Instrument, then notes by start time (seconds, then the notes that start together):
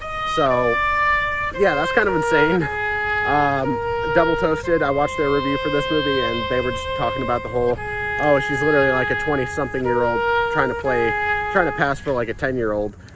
oboe
0.00 D#5
0.49 D5
1.53 C5
2.06 A#4
2.60 G#4
3.63 A#4
4.63 C5
7.76 G#4
9.84 A#4
10.84 G#4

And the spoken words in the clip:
So yeah, that's kind of insane. Um, Double Toasted, I watched their review for this movie and they were just talking about the whole, oh, she's literally like a 20 something year old trying to play, trying to pass for like a 10 year old.